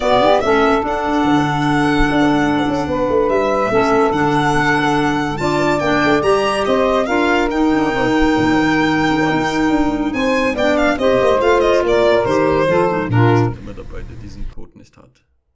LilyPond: <<
  \new Staff \with { instrumentName = "violin" } { \time 4/4 \tempo 4 = 142 d''4 e''4 fis''2~ | fis''2.~ fis''8. e''16~ | e''4.~ e''16 fis''2~ fis''16~ | fis''8. a''4 g''4 ais''4 dis''16~ |
dis''8. f''4 g''2~ g''16~ | g''1 | gis''4 g''8 f''8 dis''4 f''8 dis''8 | d''4 c''2 ais'4 | }
  \new Staff \with { instrumentName = "saxophone" } { \time 4/4 fis'8 g'8 a'2.~ | a'2~ a'8. b'4~ b'16~ | b'8. a'2.~ a'16~ | a'8. d''2. c''16~ |
c''8. ais'2.~ ais'16~ | ais'1 | c''4 d''4 c''2 | ais'2 a'4 f'4 | }
  \new Staff \with { instrumentName = "clarinet" } { \time 4/4 b4 cis'4 d'2~ | d'1~ | d'8. cis'4 d'2~ d'16~ | d'8. f'4 d'4 g'4~ g'16~ |
g'8. f'4 dis'2~ dis'16~ | dis'1~ | dis'4 d'4 g'4 f'4~ | f'4 g'4 f'8 dis'8 d'4 | }
  \new Staff \with { instrumentName = "tuba" } { \time 4/4 b4 a4 d'4 d4~ | d4 d'4~ d'16 cis'8 b8 a8 g16~ | g8. a4 d2~ d16~ | d8. d'4 ais8 a8 g4 c'16~ |
c'8. d'4 dis'2 dis16~ | dis2 dis'4 d'4 | c'4 b4 c'8 ais8 a4 | ais4 dis4 f4 ais,4 | }
>>